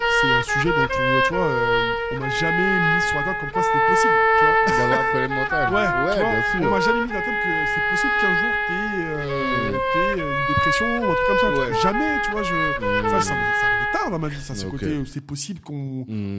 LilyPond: \new Staff \with { instrumentName = "oboe" } { \time 4/4 \tempo 4 = 136 ais'4 gis'8 ais'8 c''4 ais'4~ | ais'4 gis'2. | a'1 | gis'8 fis'8 f'4 gis'4 ais'4 |
gis'1~ | gis'4 cis''4 c''4 cis''4~ | cis''4 b'4. a'8 gis'4 | cis''4 b'8 a'8 gis'2 | }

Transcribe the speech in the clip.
c'est un sujet dont tu tu vois, euh, on m'a jamais mis sur la table comme quoi c'était possible, tu vois. D'avoir un problème mental. Ouais, ouais tu vois, bien On sûr. m'a jamais mis dans la table que c'est possible qu'un jour t'aies euh, Mm. t'aies une dépression ou un truc comme ça. Ouais. Jamais, tu vois. Je ça, ça, ça arrivait tard dans ma vie. Ça, ce côté c'est possible qu'on